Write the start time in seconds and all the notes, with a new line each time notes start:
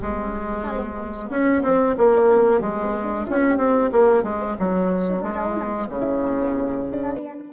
0.02 G#3
1.30 C#4
1.62 C4
1.97 A#3
2.61 G#3
3.29 C#4
3.57 C4
3.92 A#3
4.23 G#3
4.59 F#3
5.23 G#3
5.89 C#3